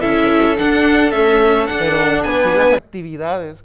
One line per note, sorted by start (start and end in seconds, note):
0.00 0.58 C#4
0.00 0.56 E4
0.00 2.22 A4
0.00 0.56 E5
0.57 1.12 D4
0.57 1.11 F#5
1.11 1.68 A3
1.11 1.67 C#4
1.11 1.66 E5
1.66 2.79 D4
1.66 2.24 D4
1.66 2.22 F#5
2.23 2.79 B3
2.23 2.79 B4
2.23 2.79 G#5